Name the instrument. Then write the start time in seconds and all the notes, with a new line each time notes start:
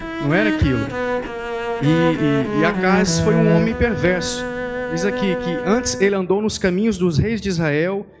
cello
0.00 E4
0.30 D#4
0.63 C#4
0.90 B3
1.26 A#3
1.84 B3
2.16 A3
2.45 G#3
2.74 F#3
3.06 E3
3.69 B3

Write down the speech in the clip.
não era aquilo. E, e, e foi um homem perverso. Diz aqui que antes ele andou nos caminhos dos reis de Israel